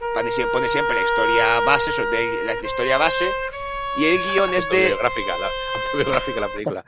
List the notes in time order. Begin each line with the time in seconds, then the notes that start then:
0.00 A#4
2.63 C5
3.51 C#5
4.83 C5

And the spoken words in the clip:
pone, sie- pone siempre la historia base, de, la, la historia base, y el guion es de... Autobiográfica, la, autobiográfica la película.